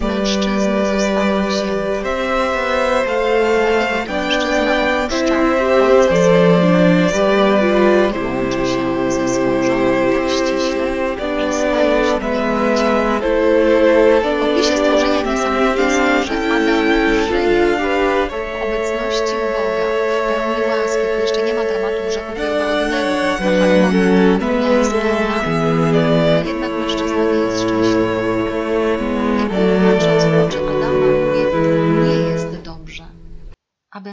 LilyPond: <<
  \new Staff \with { instrumentName = "violin" } { \time 4/4 \tempo 4 = 59 d''2 e''4 f''4 | g''4 e''4 d''2 | c''2. d''4 | e''4 c''4 d''4 e''8 f''8 |
g''4 f''4 e''2~ | e''2 fis''2 | e''4. d''8 cis''2~ | cis''4 d''4 b'2 | }
  \new Staff \with { instrumentName = "violin" } { \time 4/4 b'2 c''2 | d''4 c''2 b'4 | g'2.~ g'8 a'8 | b'4 a'4. g'4. |
a'4. b'8 cis''2~ | cis''2 d''8 cis''8 b'8 a'8 | b'8 a'8 gis'4 e'2~ | e'4 a'4 fis'4 e'4 | }
  \new Staff \with { instrumentName = "viola" } { \time 4/4 g'2. a'4 | d'4 e'8 g'8 a'8 d'8 g'8 f'8 | e'2. d'4 | b4 e'4 d'4 c'8 d'8 |
e'4 f'8 g'8 a'2~ | a'2. d'8 cis'8 | b8 a8 b4 a2~ | a8 b8 a4 fis4 gis4 | }
  \new Staff \with { instrumentName = "cello" } { \time 4/4 g2 c'8 b8 a4 | b4 c'4 f4 g4 | c2 c'4 b4 | gis4 a4 b4 c'4 |
cis'4 d'4 a2~ | a2 d'4 fis4 | gis4 e4 a4 a,4 | a8 gis8 fis8 e8 d4 e4 | }
>>